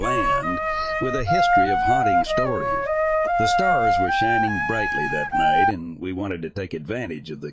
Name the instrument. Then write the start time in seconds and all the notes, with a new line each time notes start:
flute
0.01 C#5
0.42 D#5
1.26 F5
1.65 F#5
2.03 F5
2.26 D#5
2.45 C#5
2.86 D#5
3.26 F5
4.07 G5
4.47 G#5
5.31 G5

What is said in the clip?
land, with a history of haunting stories. The stars were shining brightly that night, and we wanted to take advantage of the